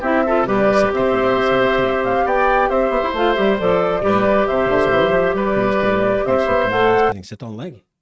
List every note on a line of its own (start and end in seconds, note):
0.00 0.46 C4
0.00 0.25 E4
0.00 0.22 G4
0.00 0.47 E5
0.26 0.46 F4
0.26 0.47 A4
0.46 0.91 G3
0.46 3.12 G4
0.46 0.92 B4
0.46 0.92 D5
0.92 2.25 C4
0.92 2.25 C5
0.92 2.04 E5
2.04 2.27 F5
2.25 2.69 B3
2.25 2.69 D5
2.25 2.69 G5
2.69 2.89 C4
2.69 4.03 C5
2.69 3.14 E5
2.89 3.01 B3
3.02 3.13 E4
3.13 3.36 A3
3.13 3.35 F4
3.13 3.33 F5
3.33 3.60 G3
3.33 3.57 G4
3.33 3.55 E5
3.59 4.02 F3
3.59 4.01 A4
3.59 4.46 D5
4.01 4.47 G3
4.01 6.67 G4
4.01 4.48 B4
4.46 4.68 C3
4.46 5.35 C5
4.46 5.35 E5
4.68 4.90 D3
4.90 5.11 E3
5.11 5.33 F3
5.33 6.22 G3
5.33 6.24 B4
5.33 6.25 D5
6.25 6.45 C4
6.25 7.12 C5
6.25 6.69 E5
6.45 6.67 B3
6.70 7.12 A3
6.70 7.12 A4
6.70 7.12 F#5